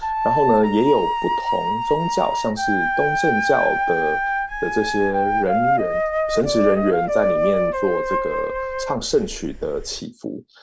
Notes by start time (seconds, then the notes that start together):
0.00 A5
0.62 A#5
2.55 G5
4.47 G#5
5.12 G5
5.47 F5
5.77 D#5
6.44 D5
6.75 D#5
6.91 F5
7.07 D5
7.72 C5